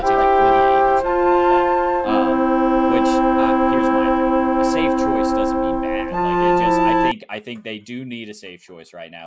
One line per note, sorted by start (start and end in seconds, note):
0.00 1.03 E4
0.00 1.02 G4
0.00 7.11 C5
0.00 1.02 G5
1.02 2.03 F4
1.02 2.04 F4
1.02 2.05 A5
2.03 6.10 C4
2.03 6.10 E4
2.03 6.11 G5
6.10 7.11 F3
6.10 6.61 F4
6.10 7.11 A5
6.61 7.11 E4